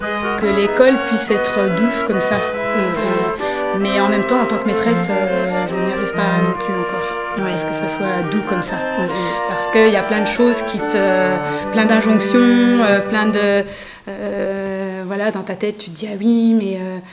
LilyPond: <<
  \new Staff \with { instrumentName = "trumpet" } { \time 4/4 \tempo 4 = 142 dis''4 e''4 fis''4 dis''4 | e''4 dis''4 e''4 c''4 | d''4 e''2 f''4~ | f''4. dis''8 d''8 dis''4 d''8~ |
d''4. g''2~ g''8~ | g''8 a''4 ais''4 a''4 g''8~ | g''8 a''8 g''8 fis''2 d''8~ | d''1 | }
  \new Staff \with { instrumentName = "clarinet" } { \time 4/4 b'8 ais'8 gis'4 cis''4 b'4~ | b'8 ais'8 b'2 a'4 | g'2. a'4 | ais'8 c''8 d''8 g'8 ais'4 a'8 ais'8~ |
ais'1~ | ais'8 c''4 d''2~ d''8~ | d''8 cis''4 a'2 b'8~ | b'1 | }
  \new Staff \with { instrumentName = "trombone" } { \time 4/4 gis'8 fis'8 e'8 dis'8 cis'4 fis'4 | e'4 fis'4 e'2 | d'4 c'2. | d'8 c'8 d'8 dis'8 g'8 f'4.~ |
f'4. dis'4. f'8 g'8 | f'8 dis'4 f'2 e'8 | d'8 e'4 d'2~ d'8~ | d'8 g'2.~ g'8 | }
  \new Staff \with { instrumentName = "cello" } { \time 4/4 gis4 cis'8 b8 ais4 b4 | cis'4 b8 a8 gis4 a4 | b4 c'4 ais4 a8 f8 | g8 a8 ais8 c'4 f4 ais8~ |
ais4. dis2 dis'8 | d'8 c'4 ais4. a8 ais8~ | ais8 a4 d'4 d4 g8~ | g1 | }
>>